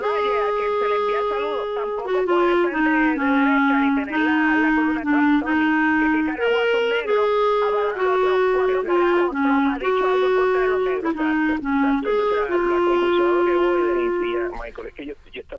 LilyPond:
\new Staff \with { instrumentName = "clarinet" } { \time 4/4 \tempo 4 = 132 gis'1~ | gis'8 fis'8 f'4 dis'4 cis'4~ | cis'4 dis'2 d'4 | dis'2 ais'4. gis'8~ |
gis'4. fis'2 f'8~ | f'8 cis'4 fis'2~ fis'8~ | fis'16 e'16 dis'4 cis'4 gis'4 f'8~ | f'1 | }